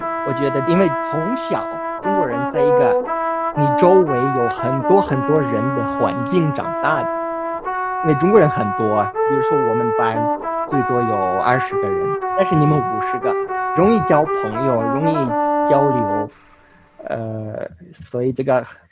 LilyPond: \new Staff \with { instrumentName = "trombone" } { \time 4/4 \tempo 4 = 118 e'1 | d'8 cis'8 b4 e'4 d'4 | fis'4 e'8 d'8 cis'2~ | cis'4 e'2 fis'4~ |
fis'2 a'2 | d'8 e'8 fis'2 g'4 | fis'2 g'8 fis'4. | g'8 e'8 cis'8 d'16 e'16 d'2 | }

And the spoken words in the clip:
我觉得，因为从小中国人在一个你周围有很多很多人的环境长大的，因为中国人很多，比如说我们班最多有二十个人，但是你们五十个，容易交朋友，容易交流，呃，所以这个